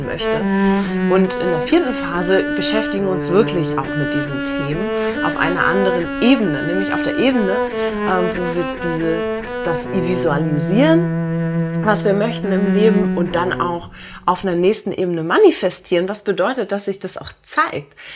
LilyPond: \new Staff \with { instrumentName = "cello" } { \time 4/4 \tempo 4 = 140 b8 a8 g4 fis4 b4 | cis'4 d'2 d4~ | d4 d'4 cis'4 a4 | d'8 cis'8 b4 cis'4 d'4~ |
d'4 b4 a8 gis8 a8 b8 | c'8 b8 a4 b4 b,4 | e1~ | e4 fis2 b,4 | }